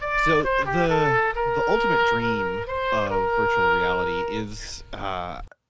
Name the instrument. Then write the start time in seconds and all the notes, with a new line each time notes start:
oboe
0.00 D5
0.44 C5
0.65 G4
0.89 A4
1.35 A#4
2.67 C5
3.10 A#4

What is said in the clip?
So the the ultimate dream of virtual reality is uh